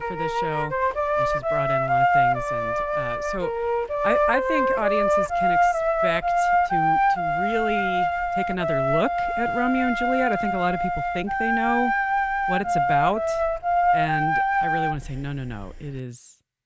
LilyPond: \new Staff \with { instrumentName = "flute" } { \time 4/4 \tempo 4 = 128 ais'4. c''8 d''4 e''4 | f''4 d''2~ d''16 ais'8.~ | ais'16 d''4 c''4 d''4 f''8.~ | f''16 e''4 f''4 g''4 f''8.~ |
f''2~ f''16 e''4 f''8.~ | f''1 | g''2. f''4 | e''4 f''4 g''2 | }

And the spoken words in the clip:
for this show and she's brought in a lot of things. And uh, so I, I think audiences can expect to to really take another look at Romeo and Juliet. I think a lot of people think they know what it's about. And I really want to say, no, no, no. It is